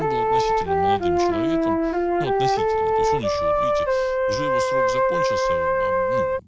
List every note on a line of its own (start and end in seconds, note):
0.00 0.64 A4
0.66 0.98 G4
1.00 1.31 F4
1.31 1.92 E4
1.92 2.24 F4
2.25 2.56 G4
2.56 3.20 A4
3.22 3.86 D5
3.86 6.39 C5